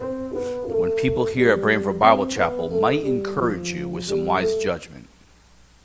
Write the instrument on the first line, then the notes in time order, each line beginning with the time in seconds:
tuba
0.00 C4
0.34 B3
0.69 A3
1.35 G3
2.02 C4
2.36 B3
2.70 A3
3.03 G3
3.38 F3
4.08 G3
4.38 A3